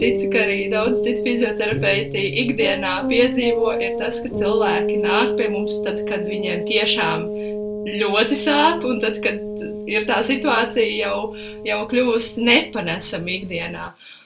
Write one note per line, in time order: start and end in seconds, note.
0.00 0.83 G3
0.83 1.70 G#3
1.71 2.58 C#3
2.58 3.00 C#4
3.00 3.42 C4
3.42 4.28 A#3
4.32 13.88 G#3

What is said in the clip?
ticu, ka arī daudz citu fizioterapeiti ikdienā piedzīvo, ir tas, ka cilvēki nāk pie mums tad, kad viņiem tiešām ļoti sāp, un tad, kad ir tā situācija jau, jau kļūst nepanesama ikdienā.